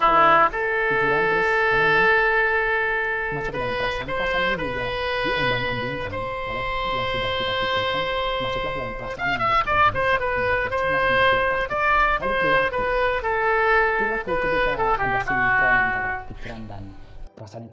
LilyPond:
\new Staff \with { instrumentName = "oboe" } { \time 4/4 \tempo 4 = 118 e'4 a'2.~ | a'2. b'4 | c''4 b'2. | c''1~ |
c''2 f''8 e''8 d''8 c''8 | b'4 c''2 d''4 | c''4 b'4 a'2 | b'4 a'8 g'8 fis'2 | }